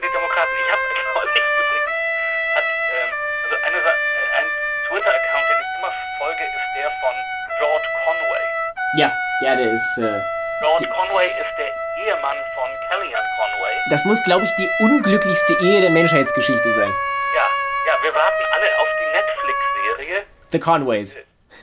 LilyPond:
\new Staff \with { instrumentName = "trumpet" } { \time 4/4 \tempo 4 = 96 c''2 d''4 e''4~ | e''4 d''2. | e''4 fis''2. | e''2 fis''2 |
e''1~ | e''4 fis''2 e''4 | d''4 e''4 d''4 cis''4~ | cis''4 dis''2 cis''4 | }